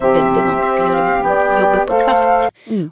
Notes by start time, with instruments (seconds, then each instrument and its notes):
0.00 bassoon C3, saxophone G4, horn C5, flute E5
0.60 bassoon C4
0.92 flute F5
1.22 bassoon B3, horn D5, flute G5
1.87 bassoon A3, saxophone A4, horn C5, flute F5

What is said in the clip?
veldig vanskelig å jobbe på tvers. Mm.